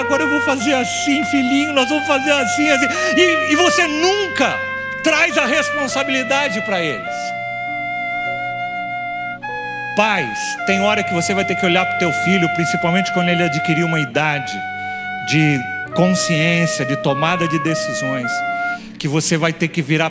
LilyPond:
\new Staff \with { instrumentName = "trumpet" } { \time 4/4 \tempo 4 = 102 ais'4 f''2 g''4 | f''4 dis''4 d''8 c''4.~ | c''4 d''4 e''2 | f''1 |
gis''2 f''2~ | f''1 | fis''2. dis''4~ | dis''4 cis''4 dis''4 f''4 | }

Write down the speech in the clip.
agora eu vou fazer assim, filhinho, nós vamos fazer assim, assim. E, e você nunca traz a responsabilidade para eles. Pais, tem hora que você vai ter que olhar para o teu filho, principalmente quando ele adquirir uma idade de consciência, de tomada de decisões, que você vai ter que virar